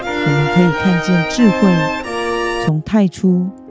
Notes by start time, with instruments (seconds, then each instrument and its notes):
0.00 double bass D4, horn F4, oboe A#4, violin F5
0.71 horn D#4, double bass D#4, violin G5
1.37 double bass C4, oboe C5, violin A5
2.03 double bass A#3, horn F4, oboe D5, violin A#5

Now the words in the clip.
我们可以看见智慧从太初